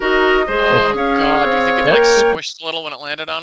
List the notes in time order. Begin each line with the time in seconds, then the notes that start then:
0.00 D#4 F#4 A#4 D#5
0.47 G#3 G#4 C5
0.94 C#4 C#5 F5
1.43 C4
1.88 A#3 A#4 G5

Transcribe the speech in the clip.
Oh god, do you think it like point- squished a little when it landed on